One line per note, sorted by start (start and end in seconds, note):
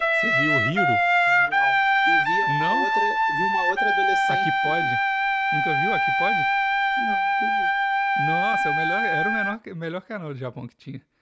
0.00 0.73 E5
0.75 1.50 F5
1.51 2.25 G5
2.25 3.75 A5
3.76 9.56 G5